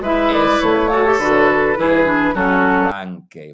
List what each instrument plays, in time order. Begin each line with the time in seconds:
0.00 bassoon G#3, clarinet E4, oboe B4, flute E5
0.32 flute D5
0.60 bassoon A3, flute C#5
0.91 clarinet F#4, oboe A4
1.05 clarinet G4
1.18 bassoon D3, clarinet F#4, flute B4
1.76 bassoon E3, clarinet E4, oboe G#4
2.05 clarinet D4
2.34 bassoon F#3, clarinet C#4, oboe F#4, flute A4